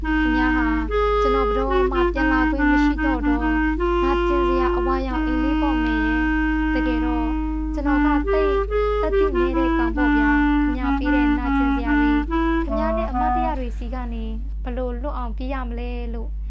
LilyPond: \new Staff \with { instrumentName = "clarinet" } { \time 4/4 \tempo 4 = 142 dis'2 gis'2 | fis'8 f'8 dis'4 d'4 dis'8 d'8 | dis'4 f'2. | dis'1~ |
dis'2~ dis'8 d'4 g'8~ | g'8 gis'4 g'8 f'8 e'4 d'8~ | d'4. cis'8 d'4 cis'4 | d'4 e'4 a4 b4 | }